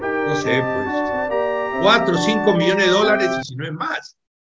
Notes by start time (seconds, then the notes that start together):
0.00 D#4 G4 A#4 G5
0.21 D4
0.41 C4 D#5 A5
0.85 D4 F#4 D5
1.12 C4
1.29 A#3 G4 A#5
1.72 C4 E5
2.13 D4 F#4 D5 A5
2.54 G3 G4 A#5
3.02 C4 E5 G5